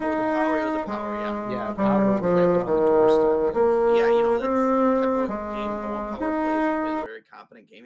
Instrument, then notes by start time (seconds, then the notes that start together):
bassoon
0.00 D#4
0.86 G#3
1.76 G3
2.21 F3
2.65 D#3
3.53 A#3
4.40 C4
5.28 G#3
6.19 D#4